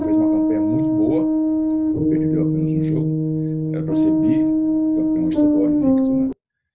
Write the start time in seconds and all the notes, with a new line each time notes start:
0.00 D#4
1.96 D#3
3.88 D#4
5.34 D4
5.81 C4